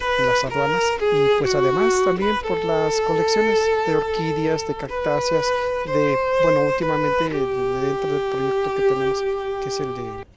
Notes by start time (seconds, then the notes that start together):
0.00 B4
0.50 A#4
0.99 G#4
1.44 F#4
2.20 B4
2.43 A4
4.89 B4
5.86 C5
6.81 B4
7.32 G4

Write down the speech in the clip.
las aduanas. Y pues además también por las colecciones de orquídeas, de cactáceas, de bueno últimamente dentro del proyecto que tenemos que es el de